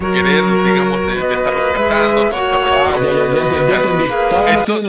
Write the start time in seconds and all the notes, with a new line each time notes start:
0.00 F#3 F#4 A#4 C#5
1.14 B3 B4 D#5
1.45 A#3
1.76 G#3 G#4 E5
2.30 A#3 F#4 C#5 F#5
2.90 B3 B4 D#5
4.06 A#3 G#4 F5
4.37 G#3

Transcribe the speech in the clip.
querer, digamos, de, de estarlos cazando, todo este rollo. Ah, ¿no? ya, ya, ya entendí, ya entendí. Todavía no ento- tienen